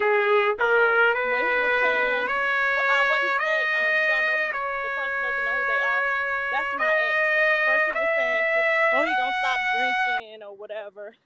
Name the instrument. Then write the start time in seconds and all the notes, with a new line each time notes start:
trumpet
0.00 G#4
0.59 A#4
1.14 B4
2.27 C#5
3.39 D#5
4.52 C#5
6.78 D#5
7.94 E5
9.06 F#5